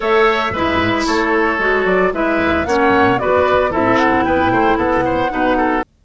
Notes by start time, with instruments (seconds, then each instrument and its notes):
0.00 bassoon A3, clarinet A4, oboe C#5, flute E5
0.52 bassoon G#3, clarinet E4, oboe B4
1.06 bassoon A3, oboe A4, flute C#5
1.58 bassoon G#3, clarinet F#4
1.85 bassoon F#3, flute D5
2.12 bassoon G#3, clarinet E4, oboe B4, flute E5
2.65 bassoon A#3, clarinet C#4, oboe C#5, flute F#5
3.18 bassoon B3, clarinet F#4, oboe B4, flute D5
3.69 bassoon C4, clarinet E4, oboe A4, flute E5
3.98 flute F#5
4.24 bassoon B3, oboe B4, flute G5
4.51 bassoon A3, oboe C5
4.77 bassoon B3, oboe A4, flute F#5
5.04 oboe C5
5.29 bassoon B2, clarinet D#4, oboe B4
5.57 oboe A4